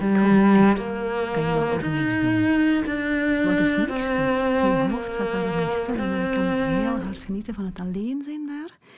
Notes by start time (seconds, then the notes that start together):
0.00 G3
0.76 A#3
1.80 D#4
2.85 D4
3.88 C4
4.89 A#3
5.98 C4